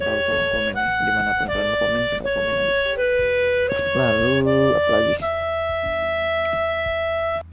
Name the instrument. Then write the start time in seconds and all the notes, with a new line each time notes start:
clarinet
0.00 C#5
0.74 F#5
1.47 D5
2.24 C#5
2.97 B4
3.68 C#5
4.44 D5
5.21 E5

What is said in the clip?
tahu tolong komen ya. Di mana pun kalian mau komen tinggal komen aja. Lalu apa lagi?